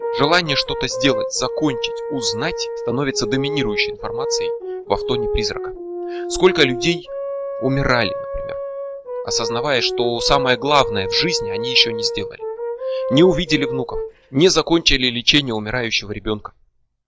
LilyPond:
\new Staff \with { instrumentName = "horn" } { \time 4/4 \tempo 4 = 136 ais'4 c''8 ais'8 c''4 ais'4~ | ais'2. gis'4~ | gis'4 ais'4. fis'8 gis'4~ | gis'8 fis'8 f'2. |
cis''1~ | cis''8 b'8 ais'4 fis'4 b'4 | ais'1 | a'8 ais'8 c''4. ais'4 a'8 | }